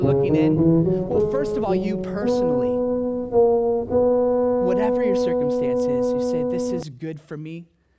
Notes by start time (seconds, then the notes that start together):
0.01 C#3
0.28 D#3
0.56 E3
0.83 F#3
1.13 G#3
1.67 F#3
2.21 B3
3.31 A#3
3.90 B3